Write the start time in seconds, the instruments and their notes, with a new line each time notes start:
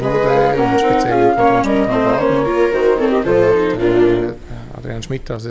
0.00 bassoon G#3, viola G#4 B4, flute D#5
0.28 flute F5
0.52 bassoon A#3, viola C#4 A#4, flute F#5
0.81 bassoon C4, viola D#4
1.07 bassoon C#4, viola F4 G#4, flute F5
1.36 bassoon A#3, viola C#4 C#5
1.62 bassoon G3, viola A#4, flute D#5
1.88 bassoon A3, viola C4 C5
2.18 bassoon A#3, viola C#4, flute C#5
2.44 viola F4 A#4
2.71 bassoon D#3, viola F#4, flute C5
2.97 viola C4 A4, flute C#5
3.09 viola G4, flute D#5
3.24 bassoon F3, viola F4 A4, flute C5
3.53 viola D#4
3.78 bassoon A#2, viola D4 F4, flute A#4